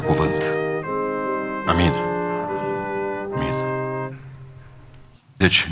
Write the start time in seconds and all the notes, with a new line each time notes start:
0.00 D#3 A#3 G4 D#5
0.82 G#3 C4 D#4 C5
1.23 G3
1.63 F3 D4 G#4
2.46 G3 G4 B4
3.29 C3 D#4 C5